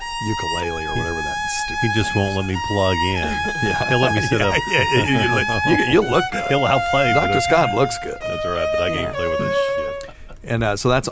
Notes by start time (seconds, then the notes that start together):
0.00 A#5
0.62 G#5
2.53 A#5
3.15 G#5
4.42 A#5
5.04 G#5
6.01 F#5
6.32 F5
8.20 D#5
9.13 C#5